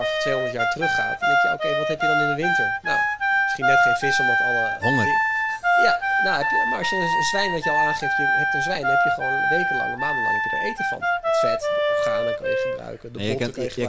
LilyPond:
\new Staff \with { instrumentName = "clarinet" } { \time 4/4 \tempo 4 = 150 dis''4. f''8 g''4 f''4 | dis''4 f''4 g''4 gis''4 | g''4 f''4 g''2 | a''2 f''4 g''4 |
a''4 ais''2 a''4 | g''2 f''4 g''4~ | g''4 a''2 g''8 f''8 | e''4 d''2 c''4 | }